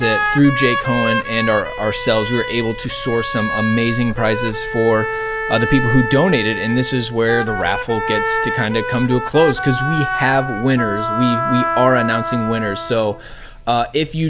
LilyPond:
\new Staff \with { instrumentName = "oboe" } { \time 4/4 \tempo 4 = 145 gis'4 cis''4 c''4 cis''4 | b'2. cis''4~ | cis''2 b'4 a'4~ | a'1~ |
a'4. g'8 fis'8 b'8 a'4~ | a'4 b'4 a'8 g'8 fis'4~ | fis'2 e'2~ | e'1 | }